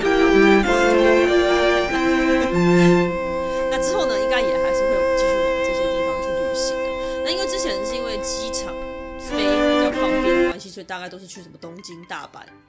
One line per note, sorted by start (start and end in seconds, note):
0.00 0.33 A#3
0.00 0.65 E4
0.00 0.62 G4
0.00 0.62 G5
0.33 0.64 G3
0.62 1.27 A3
0.62 1.88 F4
0.62 1.27 C5
0.62 0.93 F5
0.98 2.52 G5
1.27 1.89 A#3
1.27 1.88 D5
1.89 2.51 C4
1.89 2.49 E4
1.89 9.30 C5
2.49 3.12 F3
2.49 3.09 F4
2.49 3.14 A5
3.09 9.30 C4
3.09 9.28 E4
3.09 10.52 G5
9.30 9.91 B3
9.30 9.93 D4
9.30 9.92 D5
9.93 10.52 C4
9.93 10.24 D#4
9.93 10.52 C5
10.24 10.52 F4